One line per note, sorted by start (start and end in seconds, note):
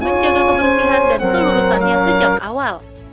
0.00 1.21 C#3
0.00 0.60 F4
0.00 0.59 C#5
0.00 1.19 G#5
0.59 1.19 C#4
0.59 1.19 C5
1.19 2.39 F#3
1.19 1.79 C4
1.19 2.39 A#4
1.19 1.79 F#5
1.79 2.39 C#4
1.79 2.39 F5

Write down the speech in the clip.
menjaga kebersihan dan kelurusannya sejak awal,